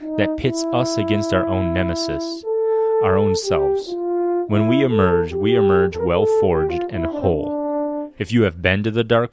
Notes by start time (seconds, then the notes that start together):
0.00 D#4
0.41 E4
2.43 A4
3.43 G4
3.86 F4
4.47 E4
4.88 A4
5.30 G4
5.92 A4
5.99 A#4
6.12 A4
6.51 G4
6.69 F4
6.93 E4
7.12 D4
7.20 C4
7.31 D4